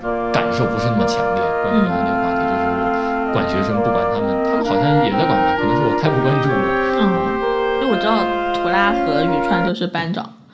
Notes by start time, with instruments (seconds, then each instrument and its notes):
0.00 bassoon A#2, clarinet A#3, oboe F4, flute D5
0.96 bassoon A#3
1.41 flute D#5
1.87 bassoon A3, clarinet C4, flute F5
3.26 flute D#5
3.70 clarinet A#3, bassoon A#3, flute D5
4.17 clarinet C4, flute D#5
4.62 clarinet D4, oboe A#4, flute F5
5.09 bassoon C4, clarinet D#4, flute G5
5.56 bassoon D4, clarinet F4, flute A#5
6.02 bassoon D#4, clarinet G4, flute G5
6.28 oboe D#5
6.47 bassoon C4, oboe C#5
6.93 oboe C5
7.40 bassoon A#3
7.85 bassoon G#3, clarinet F4, flute F5
8.81 bassoon C#4
9.26 oboe A#4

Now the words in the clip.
感受不是那么强烈，关于刚才那个话题，就是管学生不管他们，他们好像也在管吧，可能是我太不关注了。嗯，因为我知道图拉和宇川都是班长。